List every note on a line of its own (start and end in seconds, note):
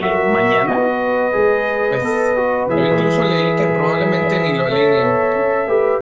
0.00 0.67 F#3
0.00 1.32 F#4
0.00 0.67 A#4
0.00 0.67 E5
0.67 1.33 B3
0.67 4.68 B4
0.67 2.67 D#5
1.32 2.01 G#3
1.32 1.98 G#4
2.01 2.67 B3
2.01 2.36 A4
2.36 2.69 F#4
2.67 4.67 E3
2.67 4.69 G#4
2.67 6.01 E5
4.68 5.01 A3
4.68 5.68 A4
4.68 5.68 C#5
5.01 5.35 B3
5.35 5.66 C#4
5.66 6.00 A3
5.66 6.01 G4
5.66 6.01 B4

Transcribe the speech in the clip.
mañana. Pues yo incluso leí que probablemente ni lo alineen.